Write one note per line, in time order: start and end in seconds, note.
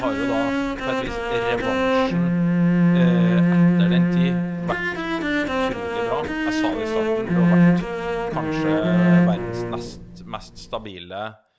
0.00 0.78 C#4
0.79 1.05 C4
1.07 1.58 A#3
1.60 2.10 C4
2.10 4.68 F3
4.70 4.95 F4
4.95 5.21 E4
5.21 5.47 D4
5.47 5.72 C4
5.72 6.24 A#3
6.27 6.73 D#4
6.73 7.25 A3
7.29 7.80 F3
7.80 8.32 A#3
8.32 8.82 D#3
8.82 9.34 F3
9.35 9.87 A#2